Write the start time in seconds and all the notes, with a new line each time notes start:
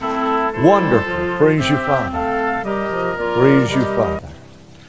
0.00 A3 C4 E4 A4
0.52 E4 A4 C5
0.77 G3
1.03 F3 F4
1.56 C4 G4 E5
2.12 A3 A4 F5
2.63 G3 G4 A#4 D#5
2.90 F3
3.17 A#3 F4 D5
3.67 G3 G4 D#5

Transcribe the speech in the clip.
Wonderful. Praise you, Father. Praise you, Father.